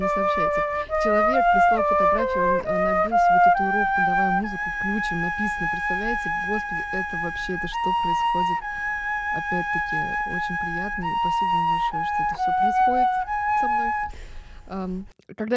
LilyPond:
\new Staff \with { instrumentName = "flute" } { \time 4/4 \tempo 4 = 136 d''2 dis''4 f''4 | d''4 c''4 dis''4 f''4 | g''2 gis''2~ | gis''1~ |
gis''4. ais''2 gis''8~ | gis''1~ | gis''4 ais''2 gis''4 | fis''2 gis''2 | }